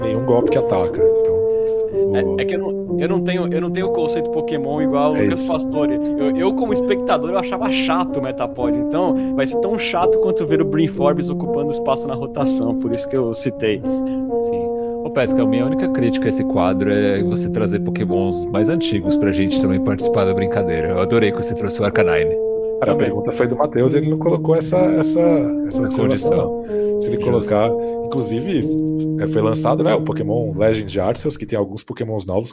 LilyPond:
\new Staff \with { instrumentName = "tuba" } { \time 4/4 \tempo 4 = 63 c'8 ais8 a4 g4 f4 | ais4 c'4 d'8 c'8 b4 | c'8 cis'8 d'8 c'8 ais8 a8 g8 f8 | ais4 c'8 cis'4 c'8 ais4 |
c'2 f4 f'8 e'8 | d'8 c'8 ais2 a4 | ais4 dis4 dis'8 d'8 c'8 ais8 | gis4 ais4 dis2 | }